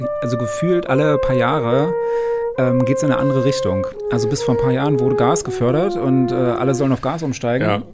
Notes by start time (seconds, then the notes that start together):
0.00 D5
0.86 C5
1.49 A#4
2.55 C5
3.93 G#4
4.36 A#4
4.79 G#4
5.44 F#4
5.63 F4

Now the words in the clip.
also gefühlt alle paar Jahre ähm, geht es in eine andere Richtung. Also bis vor ein paar Jahren wurde Gas gefördert und äh, alle sollen auf Gas umsteigen. Ja.